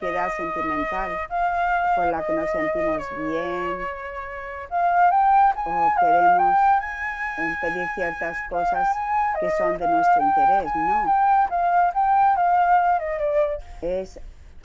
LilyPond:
\new Staff \with { instrumentName = "flute" } { \time 4/4 \tempo 4 = 141 dis''2. f''4~ | f''4 dis''2 cis''4~ | cis''2. f''4 | g''4 gis''4 f''4 g''4 |
gis''1 | f''8 g''8 gis''4 dis''4 f''4 | g''4 gis''4 g''4 f''4 | g''4 f''4. dis''8 d''4 | }